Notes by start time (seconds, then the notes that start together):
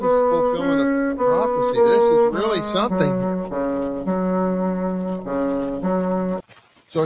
0.00 B3
0.57 C#4
1.17 B3
1.74 A#3
2.31 G#3
2.89 F#3
3.50 C#3
4.05 F#3
5.24 C#3
5.81 F#3